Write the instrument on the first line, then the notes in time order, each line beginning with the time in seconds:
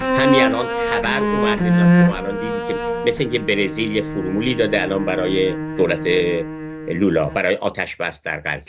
cello
0.00 C4
0.51 A#3
1.04 G#3
1.59 F3
2.11 A#3
3.18 D#3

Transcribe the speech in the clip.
همین الان خبر اومد نمی‌دونم شما الان دیدی که مثل اینکه برزیل یه فرمولی داده الان برای دولت لولا برای آتش بس در غزه.